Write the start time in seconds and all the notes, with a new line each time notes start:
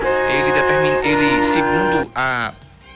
0.00 D#4 F#4 C5 G#5
1.01 D4 F4 A#4 A#5
1.53 G5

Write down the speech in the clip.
ele determina, ele segundo a